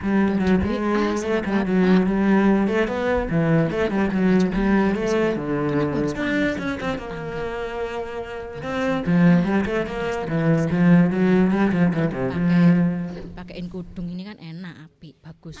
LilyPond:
\new Staff \with { instrumentName = "cello" } { \time 4/4 \tempo 4 = 146 g4 fis8 gis4. a8 g8 | fis4 g4. a8 b4 | e4 a8 g8 fis4 g4 | a4 d2 d'4 |
cis'8 c'8 ais2.~ | ais4 c'4 f4 g8 a8 | ais4 e4 f4 fis4 | g8 f8 e8 c8 f2 | }